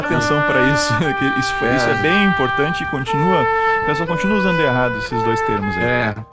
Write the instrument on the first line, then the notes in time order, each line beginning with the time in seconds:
oboe
0.00 D4
1.02 G4
3.06 A4
4.07 B4
5.11 A4
5.60 G#4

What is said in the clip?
atenção para isso, que isso, foi, é, isso é bem importante e continua, o pessoal continua usando errado esses dois termos aí. É,